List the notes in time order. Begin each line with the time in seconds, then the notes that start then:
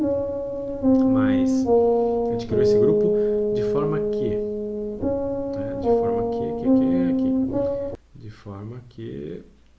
0.00 C#4
0.81 C4
1.65 A#3
2.50 G#3
5.01 C#4
5.83 A#3
6.64 C4
7.52 C#4